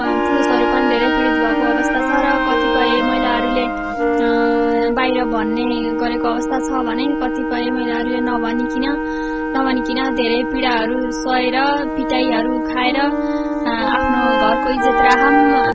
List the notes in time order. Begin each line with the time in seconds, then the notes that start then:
0.00 D4 F4 A#4 G#5
0.99 D#4 G5
1.47 D4
1.97 C4 C5
2.48 A#3
2.97 G#3 F5
3.94 A#3 D4 A#4
4.92 D#3 D#4 G5
11.82 D#4
12.82 D4
13.76 C4 C5 G#5
14.75 A#3 G4 G5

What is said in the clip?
पुरुषहरू पनि धेरै पीड़ित भएको अवस्था छ र कतिपय महिलाहरूले बाहिर भन्ने गरेको अवस्था छ भने कतिपय महिलाहरूले नभनिकन नभनिकन धेरै पीडाहरू सहेर पिटाईहरू खाएर आफ्नो घरको इज्जत राखम